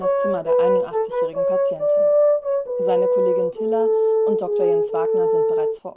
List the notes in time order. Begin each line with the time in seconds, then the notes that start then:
0.00 C#5
0.45 B4
0.91 A4
1.10 B4
1.33 C#5
1.79 D5
2.42 C#5
2.65 B4
3.55 A4
4.44 G#4
4.88 A4